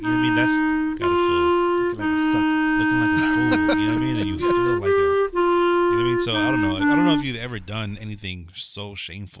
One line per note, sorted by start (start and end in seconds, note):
0.00 0.96 D#4
0.99 1.95 F4
1.97 4.37 D#4
4.38 4.81 F4
4.81 5.29 G4
5.32 6.28 F4
6.29 6.75 D#4
6.75 7.23 D4